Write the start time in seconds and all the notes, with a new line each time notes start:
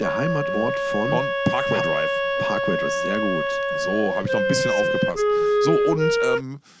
0.00 C#5
4.25 C5
5.14 G#4
5.96 A#4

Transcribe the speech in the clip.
der Heimatort von, von Parkway Drive. Parkway Drive. Sehr gut. So, habe ich noch ein bisschen aufgepasst. So, und ähm,